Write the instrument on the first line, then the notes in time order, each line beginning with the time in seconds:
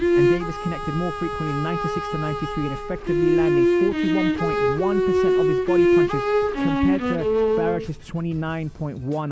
viola
0.00 F4
0.40 G#4
3.06 F4
3.92 D#4
4.38 G#4
4.78 F#4
5.67 F4
6.08 G#4
6.54 C#4
6.99 B3
7.19 A3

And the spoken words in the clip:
and Davis connected more frequently 96 to 93 and effectively landing 41.1% of his body punches compared to Barrios's 29.1.